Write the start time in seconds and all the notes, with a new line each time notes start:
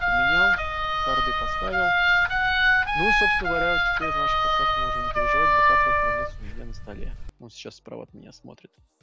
0.00 F5
0.57 D#5
1.71 F5
2.29 F#5
2.86 G#5
3.44 F5
4.00 D#5
5.14 D5